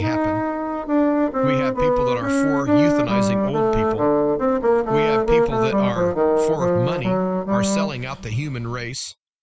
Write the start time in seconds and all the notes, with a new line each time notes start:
0.00 D#4
0.87 D4
1.32 C4
1.74 B3
2.21 C#4
2.65 D4
3.08 G3
3.52 A3
3.96 D3
4.38 C4
4.61 A#3
4.85 A3
5.25 A#3
5.50 A3
5.70 G3
5.94 F3
6.14 D#3
6.58 F3
7.03 F#3
7.45 G3